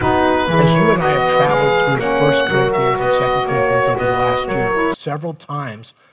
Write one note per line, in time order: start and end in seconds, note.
0.00 0.48 B3
0.00 0.48 D#4
0.00 0.49 F#4
0.00 0.73 B4
0.48 0.97 E3
0.48 0.97 E4
0.48 0.74 G#4
0.73 0.99 A#4
0.73 0.98 C#5
0.97 1.47 B3
0.97 1.47 F#4
0.97 1.98 B4
0.97 1.49 D#5
1.47 1.96 G#3
1.47 1.99 G#4
1.47 1.98 F5
1.98 2.48 A#3
1.98 2.48 C#4
1.98 2.47 C#5
1.98 2.72 F#5
2.47 2.97 F#3
2.47 4.71 F#4
2.47 2.95 A#4
2.72 2.97 E5
2.95 3.45 B3
2.95 3.45 B4
2.95 3.47 D#5
3.45 3.94 A#3
3.45 3.97 C#5
3.45 3.96 C#5
3.96 4.48 B3
3.96 4.46 B4
3.96 4.47 D#5
4.46 4.94 F#3
4.46 4.94 A#4
4.46 4.94 C#5
4.72 4.94 E4